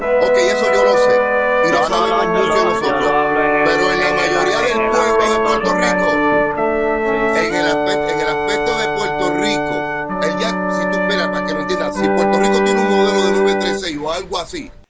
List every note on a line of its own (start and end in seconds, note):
0.00 1.88 G#3
0.00 1.89 B3
0.00 1.86 B4
0.00 0.93 E5
0.93 1.86 D5
1.86 2.82 A3
1.86 2.81 E4
1.86 11.94 A4
1.86 2.80 C#5
2.80 4.68 D3
2.80 4.69 F#4
2.80 4.68 D5
4.68 5.61 A3
4.68 5.62 E4
4.68 5.59 C#5
5.59 6.08 F#3
5.59 7.01 D4
5.59 6.53 D5
6.09 6.55 D3
6.55 7.49 A3
6.55 7.50 E5
7.01 7.47 C#4
7.47 10.06 D3
7.47 13.80 D4
7.47 10.07 F#5
10.08 11.94 F#3
10.08 11.94 D5
11.94 13.81 G3
11.94 13.84 G4
11.94 13.82 B4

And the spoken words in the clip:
Ok, eso yo lo sé. Y lo No, sabemos no, mucho lo- nosotros. en el- pero en la en mayoría del el pueblo de Puerto local. Rico, Sí, sí. en el aspecto, en el aspecto de Puerto Rico, el ya, si tú, mira, para que lo entiendas, si Puerto Rico tiene un modelo de 936 o algo así,